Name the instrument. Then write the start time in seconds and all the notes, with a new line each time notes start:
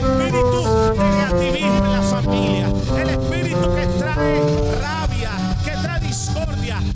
bassoon
0.00 C4
0.29 B3
0.62 A3
0.96 G3
1.27 F3
1.59 G3
2.22 G2
2.85 C3
3.49 F3
4.14 D3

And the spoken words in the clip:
De negativismo en la familia. El espíritu que trae rabia, que trae discordia.